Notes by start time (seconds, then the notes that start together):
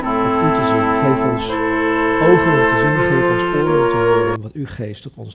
0.00 A2 C4 E4 A4
1.47 E4 A4 C5
2.19 A3
2.92 F3 F4
3.65 A#3 A#4 C#5